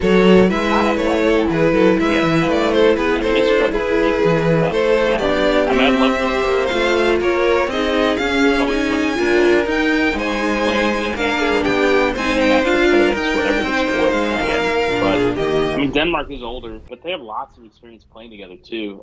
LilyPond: <<
  \new Staff \with { instrumentName = "violin" } { \time 4/4 \tempo 4 = 121 cis''4 e''4 cis''4 b'4 | e''4 d''8 c''8 b'8 c''4 b'8~ | b'4. c''4 d''4 e''8~ | e''4. f''4 cis''4 dis''8~ |
dis''8 f''4 gis''2 g''8~ | g''8 gis''2 f''4 g''8~ | g''8 gis''8 g''8 f''4 g''4.~ | g''8 f''2~ f''8 dis''4 | }
  \new Staff \with { instrumentName = "violin" } { \time 4/4 a'4 b'4. a'8 gis'8 a'8 | b'4. a'8 gis'8 a'4 gis'8~ | gis'4. a'4 g'4.~ | g'8 c''2 ais'4 gis'8~ |
gis'2~ gis'8 ais'4.~ | ais'8 c''2 ais'8 gis'8 g'8~ | g'8 c''4. ais'4. c''8~ | c''4 ais'4. gis'8 g'4 | }
  \new Staff \with { instrumentName = "viola" } { \time 4/4 fis'4 e'2.~ | e'1~ | e'2~ e'8 d'4 c'8~ | c'8 g'4 f'2 dis'8~ |
dis'8 cis'4 dis'4 f'4 dis'8~ | dis'2~ dis'8 d'4.~ | d'8 dis'4 f'4 dis'4.~ | dis'2 d'4 ais4 | }
  \new Staff \with { instrumentName = "cello" } { \time 4/4 fis4 gis4 a4 e8 fis8 | gis8 e8 a4 b8 c'8 d'8 e'8~ | e'8 e4 a4 b4 c'8~ | c'4 ais8 a4 ais4 c'8~ |
c'8 cis'2 d'4 dis'8~ | dis'8 gis2 ais4 b8~ | b8 c'4 d'4 dis'8 d'8 c'8 | ais8 gis8 ais4 ais,4 dis4 | }
>>